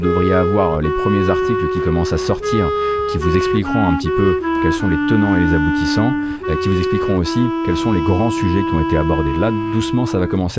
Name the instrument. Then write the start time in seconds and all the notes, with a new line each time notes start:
clarinet
0.01 G#4
0.80 F#4
2.39 G#4
3.19 F#4
3.61 C#4
4.02 F#4
4.40 E4
4.78 D4
6.40 F#4
7.21 E4